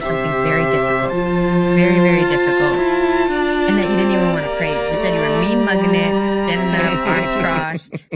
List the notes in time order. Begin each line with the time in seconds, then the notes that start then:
0.00 C3 G4 C5 E5
1.09 F3 F4 A5
2.19 F4
2.76 E4
3.28 D4 D5
3.82 C4
4.37 A#3 G4 A#5
4.95 A3
5.46 G3
6.54 C4 E5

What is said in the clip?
something very difficult, very, very difficult, and that you didn't even want to praise. You said you were mean mugging it, standing up, arms crossed.